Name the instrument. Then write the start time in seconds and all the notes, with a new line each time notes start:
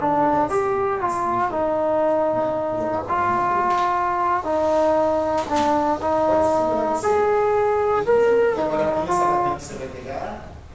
trombone
0.00 D4
0.49 G4
1.00 F4
1.51 D#4
3.08 F4
4.43 D#4
5.48 D4
6.01 D#4
7.02 G#4
8.05 A#4
8.56 D#4
9.07 F4